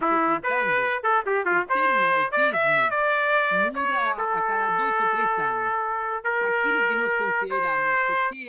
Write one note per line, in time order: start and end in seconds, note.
0.01 0.42 E4
0.43 1.03 B4
1.03 1.24 A4
1.25 1.45 G4
1.45 1.66 F4
1.69 2.31 C5
2.31 2.52 D5
2.52 2.90 E5
2.90 3.73 D5
3.75 4.16 C#5
4.18 6.23 A4
6.23 7.48 A#4
7.50 8.33 C5